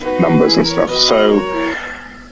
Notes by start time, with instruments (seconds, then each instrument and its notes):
0.00 tuba B3, viola D#4, flute F#4, violin B4
0.42 tuba E3, viola E4, flute G#4
0.63 flute A#4, violin C#5
0.87 tuba B3, viola F#4, flute B4, violin D#5
1.29 tuba F#3, flute A#4, violin C#5
1.53 viola E4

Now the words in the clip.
numbers and stuff. So